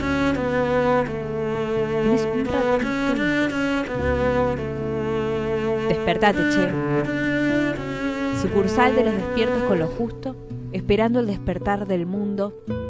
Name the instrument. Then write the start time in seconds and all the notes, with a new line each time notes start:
cello
0.00 C#4
0.35 B3
1.07 A3
2.45 B3
2.82 C#4
3.16 D4
3.50 C#4
3.87 B3
4.57 A3
6.33 D4
6.71 D3
7.05 D4
7.76 C#4
8.49 A3
9.19 B3